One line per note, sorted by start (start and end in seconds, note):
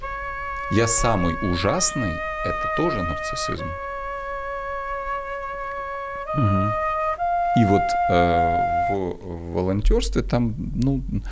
0.01 1.76 C#5
1.76 3.55 D#5
3.57 6.26 C#5
6.26 7.15 D#5
7.17 8.96 F5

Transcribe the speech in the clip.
Я самый ужасный, это тоже нарциссизм. Угу. И вот э, в волонтерстве там, ну,